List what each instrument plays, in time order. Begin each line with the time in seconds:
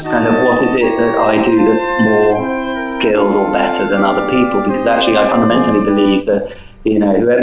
0.00 tuba D#4, saxophone F#4, flute D#5, oboe A5
0.78 tuba E4, saxophone G4, flute C#5, oboe A#5
1.18 flute C5
1.53 saxophone F4, tuba F4, oboe A5
2.33 tuba C4, saxophone E4, oboe G5
2.74 flute A#4
3.11 tuba D4, saxophone F4, flute A4, oboe F5
3.50 tuba C4
3.90 tuba B3, saxophone G4, flute D5
4.68 tuba C4, flute C5, oboe D#5
5.04 oboe D5
5.46 tuba F3, saxophone G#4
5.84 tuba G3, saxophone G4, flute B4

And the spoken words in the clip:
is kind of what is it that I do that's more skilled or better than other people? Because actually, I fundamentally believe that, you know, whoever